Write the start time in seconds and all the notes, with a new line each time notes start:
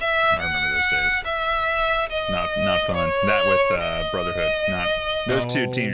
0.00 E5
0.38 F#5
1.24 E5
2.09 D#5
2.94 C#5
3.80 D#5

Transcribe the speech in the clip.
I remember those days. Not not fun. That with uh, Brotherhood. Not those two Oh, teams.